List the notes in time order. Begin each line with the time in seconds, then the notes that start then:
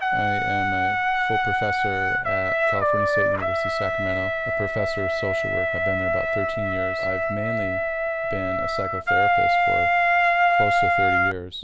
0.00 F#5
2.24 E5
2.80 D5
3.41 E5
9.06 F5